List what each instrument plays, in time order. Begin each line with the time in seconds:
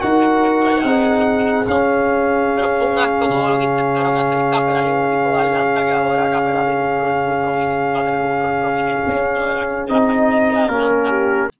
0.00 tuba D#4, trombone F#4, horn A#4, trumpet F#5
0.82 tuba C4, trombone D#4, horn G#4
1.66 tuba C#4, trombone C#4, trumpet F5
3.28 tuba C#3
9.06 tuba C#4
9.89 tuba C4, trombone D#4, trumpet D#5
10.68 tuba A#3, trombone C#4, trumpet A#4
11.07 horn G4